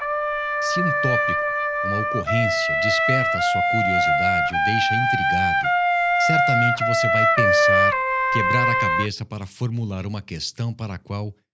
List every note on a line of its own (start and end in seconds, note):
0.00 2.26 D5
2.26 3.38 E5
3.38 4.51 F5
4.52 5.63 G5
5.63 6.76 F5
6.79 7.36 E5
7.36 7.91 D5
7.91 9.05 C5